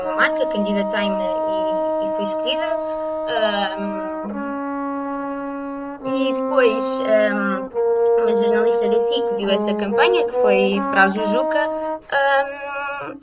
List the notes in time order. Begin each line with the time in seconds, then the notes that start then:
0.00 D#4
4.30 C#4
6.00 C4
7.71 A#3
9.46 G#3
9.87 A#3
10.29 B3
10.73 C#4
11.15 D#4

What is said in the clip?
uma marca, candidatei-me e, e fui escolhida. Um, e depois, um, uma jornalista da SIC viu essa campanha, que foi para a Jujuca, um,